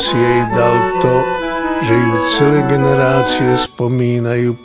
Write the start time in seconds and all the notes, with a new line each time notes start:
0.00 G#3 F4 B4 G#5
0.48 F#3 F#4 A4 A5
0.93 F3 B4
1.37 E4 G#5
1.62 D#4
1.85 C#4 C#5
2.09 B3
2.30 A3 F#5
2.53 F#3 A4
2.77 B3 B4
2.99 C#4
3.19 B2 D#4
3.45 A4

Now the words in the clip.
si jej dal to, že ju celé generácie spomínajú